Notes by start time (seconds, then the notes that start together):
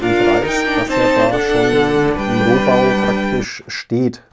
0.00 D4 F4 A#4 F5
0.41 D#4 G5
0.65 D4
0.85 C4 D#4 C5 A5
1.30 D4 A4 F#5
1.72 D3
2.14 G3 B4 G5